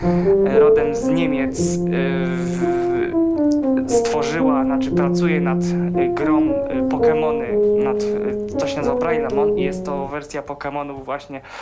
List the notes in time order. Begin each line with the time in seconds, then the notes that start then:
0.02 F3
0.24 G3
0.53 A3
0.77 A#3
1.01 C4
1.58 F3
2.61 F4
3.12 E4
3.36 D4
3.61 C4
3.90 A#3
4.38 C4
4.91 F3
5.94 F4
6.20 D#4
6.46 C#4
6.71 C4
6.99 A#3
7.47 G#3
8.53 C#4
8.82 B3
9.07 A#3
9.30 G#3
9.56 F#3